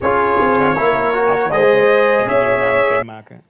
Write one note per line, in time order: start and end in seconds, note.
0.00 0.39 C#4
0.00 0.76 F4
0.00 0.76 G#4
0.00 1.51 C#5
0.40 0.77 C4
0.76 1.51 A#3
0.76 1.13 E4
0.76 1.52 A#4
1.13 1.51 F#4
1.51 2.26 G#3
1.51 3.03 G#4
1.51 2.26 C5
1.51 2.27 D#5
2.26 3.02 C#4
2.26 3.02 C#5
2.26 3.03 E5